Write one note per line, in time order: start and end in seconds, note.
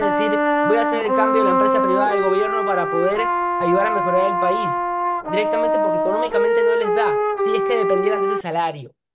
0.00 1.03 D4
1.06 2.09 C4
2.09 3.14 G4
3.15 5.24 F4
5.24 6.30 D#4
6.31 6.84 A#4
6.84 7.36 G#4
7.36 8.41 G4